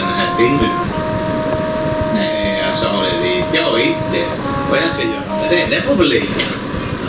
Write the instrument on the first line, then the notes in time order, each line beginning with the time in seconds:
trombone
0.00 F4
0.91 D#4
4.41 C#4
5.27 D#4